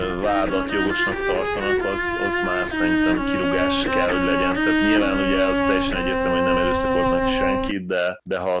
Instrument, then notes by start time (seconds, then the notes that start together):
cello
0.01 F4
0.24 D#4
0.48 C#4
0.69 D#4
0.89 F4
1.13 G4
1.36 G#4
1.60 F#4
1.80 F4
2.70 D#4
3.16 C#4
3.86 C4
4.11 C#4
4.55 D#4
5.00 C#4
5.94 C4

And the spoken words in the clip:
vádat jogosnak tartanak, az, az már szerintem kirugás kell, hogy legyen. Tehát nyilván ugye az teljesen egyértelmű, hogy nem erőszakolt meg senkit, de, de ha a